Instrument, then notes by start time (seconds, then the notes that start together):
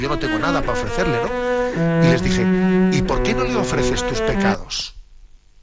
cello
0.01 E4
0.23 D#4
0.40 C#4
0.66 B3
0.86 A#3
1.27 B3
1.75 E3
2.19 F#3
3.08 B2
3.95 B3
4.13 A3
4.34 G3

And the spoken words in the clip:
yo no tengo nada para ofrecerle, ¿no? Y les dije, ¿y por qué no le ofreces tus pecados?